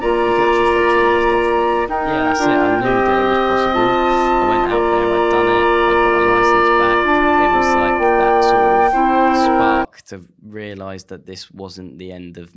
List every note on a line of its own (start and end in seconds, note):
0.00 1.88 A#3
0.00 1.88 F4
0.00 1.88 D5
0.00 1.88 A#5
1.88 2.34 D#4
1.88 2.36 D#4
1.88 2.83 A#4
1.88 3.73 G5
2.38 2.79 D4
2.38 2.82 F4
2.79 4.67 C4
2.79 3.72 G4
2.79 4.69 D#5
3.72 8.87 F4
3.72 4.67 A5
4.69 7.03 A#3
4.69 8.91 D5
4.69 7.04 A#5
7.03 7.50 D4
7.03 7.98 A5
7.52 7.98 C4
7.98 8.92 A#3
7.98 9.85 G5
8.92 9.85 C4
8.92 9.85 E4
8.92 9.39 C5
9.42 9.85 A#4